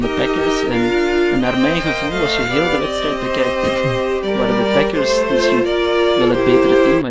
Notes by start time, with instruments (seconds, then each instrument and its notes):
0.00 cello D#4, viola G4, violin A#4 D#5
0.70 cello D4, viola F4, violin F5
1.38 cello C4, viola C5, violin D#5 G5
1.80 cello A#3
2.10 cello A3, violin F5
2.47 cello B3, viola G4, violin D5
2.80 cello C4, violin D#5
3.17 violin C5
4.22 cello G3, violin A#4 D5
4.93 cello A3, violin C5
5.29 viola F4
5.64 cello A#3, violin A#4 D5
6.19 violin A4
6.31 viola E4, violin G4 C5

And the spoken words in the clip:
de Packers. En, en naar mijn gevoel, als je heel de wedstrijd bekijkt, waren de Packers misschien wel het betere team, maar